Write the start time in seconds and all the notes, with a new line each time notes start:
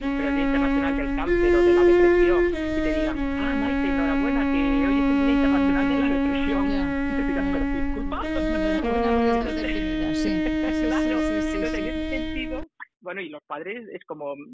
0.00 C#4
1.26 F4
2.53 D#4
3.15 C#4
8.22 D#4
8.82 A#3
9.47 D#4